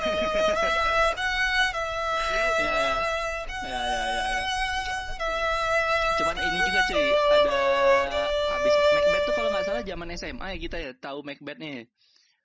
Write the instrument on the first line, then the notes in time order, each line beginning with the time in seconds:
violin
0.00 D#5
0.55 E5
1.17 F#5
1.73 E5
3.48 F#5
5.18 E5
6.36 F#5
6.93 D5
7.49 C#5
8.11 D5